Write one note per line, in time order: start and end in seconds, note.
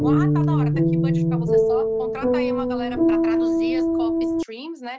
0.00 0.73 D3
0.73 1.46 E3
1.46 2.20 A3
2.21 2.95 B3
2.97 4.43 E4